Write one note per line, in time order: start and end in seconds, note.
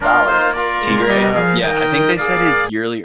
0.00 0.81 A#3
0.00 0.26 D4
0.00 0.55 F4
0.00 0.27 A#4
0.27 0.56 D#4
0.27 0.52 C5
0.52 1.09 F4
0.52 1.63 A#4
0.52 1.06 D5
0.81 1.07 G#3
1.07 1.34 G3
1.07 1.34 G4
1.07 1.34 D#5
1.34 1.62 F3
1.34 1.61 G#4
1.34 1.61 F5
1.61 2.16 D#3
1.61 2.16 A#4
1.61 2.16 D#5
1.61 2.15 G5
2.16 2.69 A#3
2.16 2.69 G#4
2.16 2.69 D5
2.16 2.69 F5